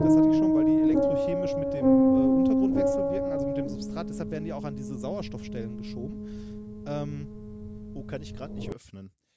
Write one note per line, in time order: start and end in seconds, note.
0.00 0.92 D#4
0.93 1.81 C#4
1.81 2.73 C4
2.74 3.65 C#4
3.65 8.72 G#3